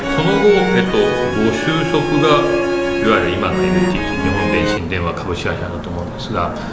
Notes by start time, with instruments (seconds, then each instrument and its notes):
0.00 cello A#3, viola C#4, violin C#5 F#5
0.25 violin B4
0.45 cello F#3, viola F#4, violin A#4
0.85 cello B3, violin D#5
0.91 violin G#5
1.32 cello C#4, violin C#5
1.54 cello D4
1.75 cello C#4, viola F4
3.47 cello F#3, viola F#4, violin A#5
3.71 viola F4
3.93 cello G#3, viola D#4, violin G#5
4.14 viola C#4
4.37 viola D#4, violin C5
4.62 violin F#5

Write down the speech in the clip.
その後、えっと、ご就職が いわゆる今の NTT 日本電信電話株式会社だと思うんですが、